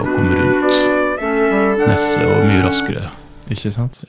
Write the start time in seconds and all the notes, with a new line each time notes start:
0.00 B2 D4 B4
0.06 F#4
0.59 B3 D5
1.17 A3 C#4 A4 E5
1.49 G3
1.75 D3 D4 F#5
2.35 C#4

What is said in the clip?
og komme rundt nesset og mye raskere Ikke sant?